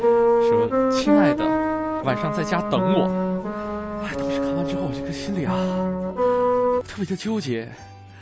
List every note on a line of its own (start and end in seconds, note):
0.00 0.68 A#3
0.69 1.03 C4
1.04 1.36 D4
1.36 2.04 D#4
2.06 2.74 G#3
2.74 3.42 F#3
3.42 4.09 G#3
4.09 5.45 C#3
5.45 6.13 F#3
6.15 6.81 B3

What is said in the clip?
说：“亲爱的，晚上在家等我。”哎，当时看完之后，我这个心里啊，特别的纠结。